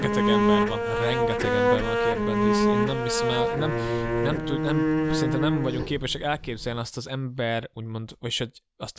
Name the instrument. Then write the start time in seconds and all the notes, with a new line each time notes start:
cello
0.00 G#3
0.67 A#3
1.43 B3
1.79 A#3
2.16 G#3
2.88 A#3
3.58 A#2
4.34 D#3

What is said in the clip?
rengeteg ember van, rengeteg ember van, aki ebben hisz. Én nem hiszem el, nem, nem tud, nem, szerintem nem vagyunk képesek elképzelni azt az ember, úgymond, vagy hogy azt